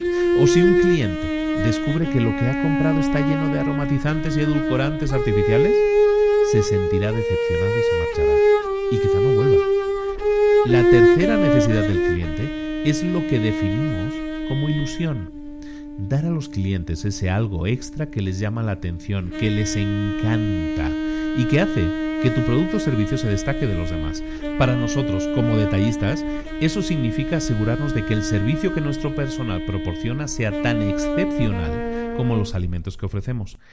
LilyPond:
\new Staff \with { instrumentName = "viola" } { \time 4/4 \tempo 4 = 59 f'4 dis'4 cis'2 | dis'4 gis'2 ais'4 | gis'8 g'4. gis'8 f'8 d'8 dis'16 f'16 | dis'2. d'4~ |
d'2. dis'4~ | dis'1 | d'2 dis'2~ | dis'2 d'4 ais4 | }